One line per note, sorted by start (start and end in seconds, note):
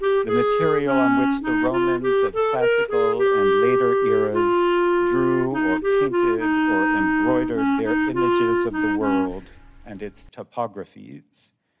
0.00 0.25 G4
0.25 0.83 G#4
0.83 1.40 C#4
1.40 1.69 D#4
1.70 1.99 F4
2.00 2.30 G4
2.32 2.58 A4
2.58 2.87 A#4
2.88 3.16 G#4
3.16 4.31 G4
4.31 5.48 F4
5.51 5.80 D#4
5.81 6.09 G4
6.09 6.37 F4
6.37 7.52 D#4
7.52 7.81 C#4
7.82 8.11 D#4
8.12 8.70 F4
8.70 8.98 D#4
8.98 9.27 C#4